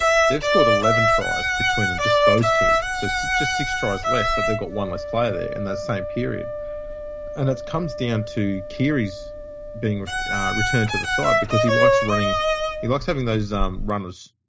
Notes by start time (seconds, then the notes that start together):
0.00 E5
0.42 D5
0.83 E5
1.21 F#5
1.98 D5
2.43 E5
2.82 F#5
4.03 E5
4.63 D5
10.06 F#5
10.89 G#5
11.03 F#5
11.23 E5
11.50 D#5
11.68 C#5
12.08 D#5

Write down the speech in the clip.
They've scored 11 tries between them, just those two. So just six tries less, but they've got one less player there in that same period. And it comes down to Keary's being uh, returned to the side because he likes running, he likes having those um, runners